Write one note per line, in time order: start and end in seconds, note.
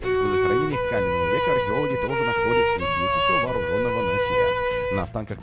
0.03 0.71 F#4
0.71 2.08 B4
2.08 2.78 A#4
2.78 3.46 C#5
3.46 5.03 B4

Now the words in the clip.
В захоронениях каменного века археологи тоже находят свидетельства вооруженного насилия. На останках